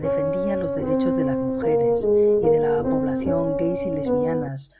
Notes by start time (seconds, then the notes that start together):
0.02 C#4
0.81 C4
1.62 A#3
2.01 G#3
2.43 A#3
2.83 C4
3.25 C#4
4.05 B3